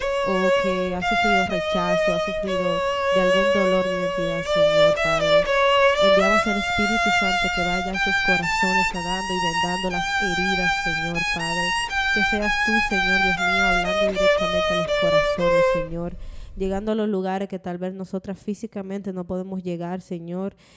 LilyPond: \new Staff \with { instrumentName = "violin" } { \time 4/4 \tempo 4 = 121 cis''2 f''4 dis''4~ | dis''4 cis''2.~ | cis''4 d''4 e''8 d''8 cis''4 | d''8 e''8 f''2. |
g''4 a''4 ais''2 | g''2~ g''8 gis''8 ais''4 | g''4 gis''4 g''4 f''4 | dis''8 d''8 dis''4 d''4 c''4 | }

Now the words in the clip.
o que ha sufrido rechazo, ha sufrido de algún dolor de identidad, Señor, Padre. Enviamos el Espíritu Santo que vaya a esos corazones sanando y vendando las heridas, Señor Padre. Que seas tú, Señor Dios mío, hablando directamente a los corazones, Señor. Llegando a los lugares que tal vez nosotras físicamente no podemos llegar, Señor.